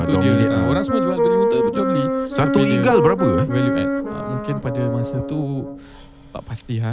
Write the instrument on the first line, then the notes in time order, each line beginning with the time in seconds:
bassoon
0.00 C#4
0.86 C4
1.15 A#3
1.72 C4
2.29 C#4
2.86 A#3
3.17 C4
3.48 C#4
4.03 G#3
4.61 C#3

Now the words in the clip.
tu dominate ah, lah. Orang semua jual beli unta, jual beli Satu tapi dia- igal berapa eh? value add. Ah, mungkin pada masa tu tak pasti ha.